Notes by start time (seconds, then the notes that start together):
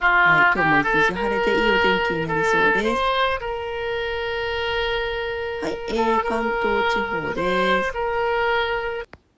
0.00 F4
0.55 G4
0.83 A4
1.15 A#4
2.28 A4
2.83 C5
3.40 A#4
5.96 A4
6.23 A#4
7.36 C5
7.94 A#4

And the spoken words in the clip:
はい、今日も一日晴れていいお天気になりそうです。はい、えー、関東地方です。